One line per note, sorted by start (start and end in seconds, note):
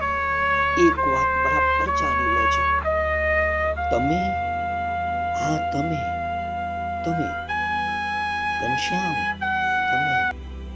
0.00 0.94 C#5
0.96 1.86 C5
1.86 2.80 C#5
2.84 3.75 D#5
3.75 7.47 F5
7.47 9.35 G#5
9.40 10.31 F#5